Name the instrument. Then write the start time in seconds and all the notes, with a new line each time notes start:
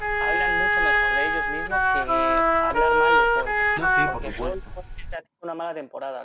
oboe
0.00 G#4
1.70 F#4
2.07 E4
2.74 A#4
3.45 G#4
3.81 F#4